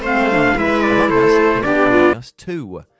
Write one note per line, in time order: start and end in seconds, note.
0.00 0.54 A3
0.00 0.30 C4
0.00 0.56 C5
0.00 0.58 F5
0.30 0.55 D4
0.55 1.09 G#3
0.55 1.61 E4
0.55 1.09 B4
0.55 0.82 E5
0.82 1.09 D5
1.09 1.63 A3
1.09 1.63 A4
1.09 1.62 C5
1.61 2.13 B3
1.61 2.13 D4
1.61 1.91 G4
1.61 2.13 D5
1.91 2.13 F4